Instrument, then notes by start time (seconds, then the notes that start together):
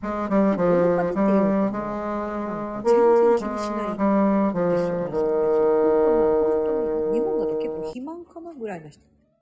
bassoon
0.02 G#3
0.29 G3
0.56 F3
1.14 G3
1.71 G#3
2.83 A#3
3.39 G#3
3.97 G3
4.53 F3
5.10 D#3